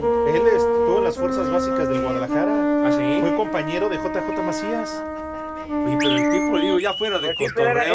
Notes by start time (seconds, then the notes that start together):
0.00 A#3
1.15 C4
2.27 D4
3.42 D#4
5.68 D4